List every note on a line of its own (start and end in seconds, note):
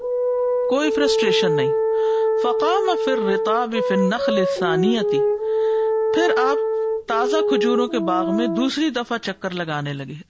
0.00 0.80 B4
0.80 3.72 A4
3.72 4.13 B4
4.16 4.56 C#5
4.56 4.96 F#4
4.96 5.37 G#4
5.37 7.04 A4
7.08 7.88 G#4
7.88 8.71 E4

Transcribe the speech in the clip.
کوئی فرسٹریشن نہیں فقام پھر رتاب پھر نقل ثانیتی پھر آپ تازہ کھجوروں کے باغ میں دوسری دفعہ چکر لگانے لگے